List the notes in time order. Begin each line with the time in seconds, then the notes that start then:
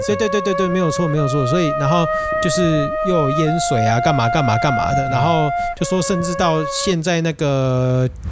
0.00 C#5
1.14 D#5
3.45 F5
5.78 C#5